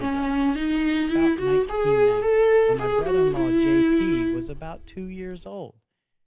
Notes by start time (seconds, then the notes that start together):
0.00 C#4
0.55 D#4
1.09 E4
1.38 F#4
1.69 G#4
2.22 A4
2.79 G#4
3.05 F#4
3.36 E4